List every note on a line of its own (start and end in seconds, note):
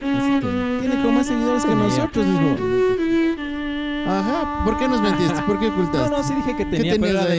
0.01 0.41 C#4
0.41 0.84 B3
0.86 1.25 C#4
1.25 2.10 D4
2.14 2.56 C#4
2.57 2.97 F#4
2.97 3.37 E4
3.37 6.98 D4